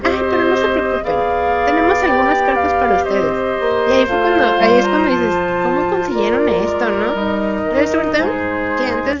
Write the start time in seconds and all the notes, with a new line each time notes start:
0.00 C4 G4 C5 D#5
1.02 B3 G#4 D5 F5
2.06 G4 G5
2.55 F5
3.04 C4 C5 D#5
3.60 A#3
4.07 A3 F4 F5
4.58 G3
4.83 A#5
5.09 F3 A5
6.10 A#3 A#4 D5
6.61 G#3
7.13 G3 D#4 D#5
7.63 D#3
8.17 G#3 G#4 C5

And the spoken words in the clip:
ay, pero no se preocupen, tenemos algunas cartas para ustedes. Y ahí fue cuando, ahí es cuando dices, ¿cómo consiguieron esto, no? Resulta que antes